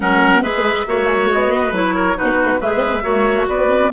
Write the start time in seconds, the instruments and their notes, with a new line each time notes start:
0.00 bassoon F#3, clarinet C#4, oboe A#4, flute F#5
0.41 bassoon G#3, clarinet G#4, oboe B4, flute E5
0.86 bassoon A#3, clarinet F#4, oboe C#5
1.30 bassoon B3, flute D#5
1.55 oboe B4
1.71 bassoon F#3, clarinet E4, flute C#5
1.94 oboe A#4
2.15 bassoon B2, clarinet D#4, oboe F#4, flute B4
2.60 bassoon G#3, clarinet G#4, oboe B4, flute E5
3.02 bassoon A#3, clarinet F#4, oboe C#5
3.47 bassoon B3, oboe B4, flute D5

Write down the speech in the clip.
وجود داشته و داره استفاده بکنیم و خودمون